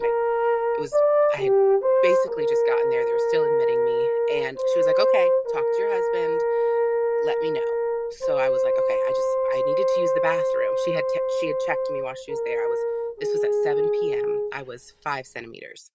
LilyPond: \new Staff \with { instrumentName = "horn" } { \time 4/4 \tempo 4 = 132 ais'2 d''4 g'4 | c''4 ais'2.~ | ais'2 c''2 | ais'1~ |
ais'2 c''2~ | c''1~ | c''2. ais'4~ | ais'4 gis'2. | }